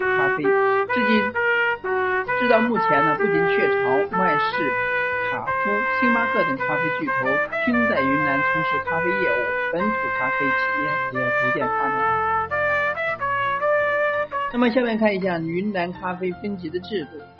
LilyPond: \new Staff \with { instrumentName = "trumpet" } { \time 4/4 \tempo 4 = 132 fis'4 g'4 b'4 ais'4 | fis'4 b'4 a'4 g'4~ | g'4 a'4 b'2 | c''2~ c''8 b'4 c''8 |
d''8 e''8 d''8 c''2 b'8~ | b'4. c''2~ c''8~ | c''8 d''4 a'2 d''8~ | d''8 e''8 cis''4 d''4. cis''8 | }